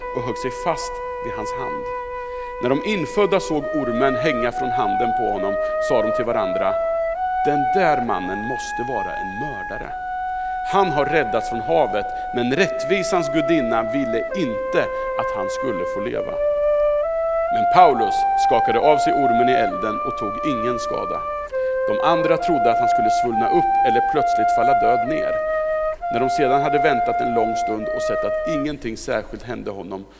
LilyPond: \new Staff \with { instrumentName = "flute" } { \time 4/4 \tempo 4 = 67 b'1 | dis''4 fis''4 dis''4 e''4 | fis''4 gis''2 fis''4~ | fis''2 e''2 |
c''2 d''4 e''8 f''8 | g''4 f''4 d''2 | c''4 f''4 g''4 f''4 | dis''4 f''2 dis''4 | }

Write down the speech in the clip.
och högg sig fast vid hans hand. När de infödda såg ormen hänga från handen på honom sa de till varandra, den där mannen måste vara en mördare. Han har räddats från havet, men rättvisans gudinna ville inte att han skulle få leva. Men Paulus skakade av sig ormen i elden och tog ingen skada. De andra trodde att han skulle svullna upp eller plötsligt falla död ner. När de sedan hade väntat en lång stund och sett att ingenting särskilt hände honom,